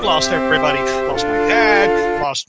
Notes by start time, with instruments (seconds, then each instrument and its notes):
0.00 double bass C4, cello G4, viola C5, flute E5
1.13 double bass D4, cello F4, viola A4, flute F5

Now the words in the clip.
lost everybody. Lost my dad, lost